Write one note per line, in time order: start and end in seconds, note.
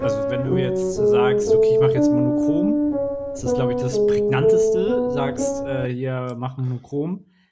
0.00 0.48 C#4
0.50 0.96 F#3
0.96 1.44 G#3
1.46 1.94 A3
1.94 2.91 D4
2.91 3.39 C#4
3.45 3.91 B3
3.91 4.40 G#3
4.40 4.87 A3
4.87 5.36 B3
5.38 5.85 C#4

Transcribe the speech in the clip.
Also, wenn du jetzt sagst, okay, ich mache jetzt monochrom, das ist, glaube ich, das prägnanteste, sagst, äh, hier, mach monochrom,